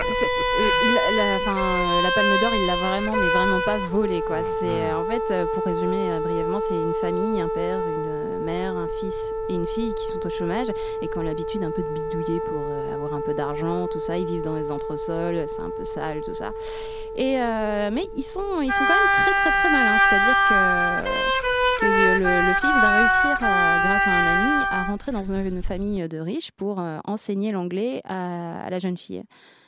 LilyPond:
\new Staff \with { instrumentName = "oboe" } { \time 4/4 \tempo 4 = 77 b'2 c''2 | b'4 a'2.~ | a'1~ | a'1~ |
a'1~ | a'1 | g'2. c''8 b'8 | a'8 g'8 fis'4 g'2 | }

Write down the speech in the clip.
Euh, il, la, enfin, euh, la Palme d'Or, il l'a vraiment, mais vraiment pas volé, quoi. C'est euh, en fait, pour résumer brièvement, c'est une famille, un père, une mère, un fils et une fille qui sont au chômage et qui ont l'habitude un peu de bidouiller pour avoir un peu d'argent, tout ça. Ils vivent dans les entresols, c'est un peu sale, tout ça. Et euh, mais ils sont, ils sont quand même très, très, très malins. C'est-à-dire que que le, le fils va réussir, euh, grâce à un ami, à rentrer dans une, famille de riches pour euh, enseigner l'anglais à, à la jeune fille.